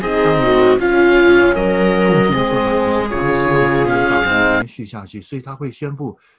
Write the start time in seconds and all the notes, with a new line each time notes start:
0.00 C4 D#4 G#4 D#5
0.42 F#4
0.79 C#4 F4 F5
1.55 F#3 A#4 D#5
2.29 G#3 C4 G#4
3.09 C#3 F4 C#5
3.85 C#4 F5
4.25 C4 D#4